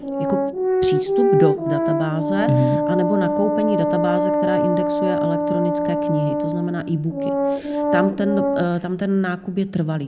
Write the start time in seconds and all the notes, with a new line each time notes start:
0.00 C#4
0.52 F#4
1.04 G4
1.56 E4
2.08 D4
7.09 C#4
7.62 D4
8.16 C#4